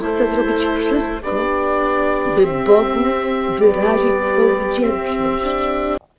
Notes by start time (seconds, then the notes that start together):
0.00 A3 E4 A4 C5
1.22 B3 D4 G4 D5
2.41 C4 E5
3.60 G3 B3 D5
4.80 C4 E5
5.43 D4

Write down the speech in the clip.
chcę zrobić wszystko, by Bogu wyrazić swą wdzięczność.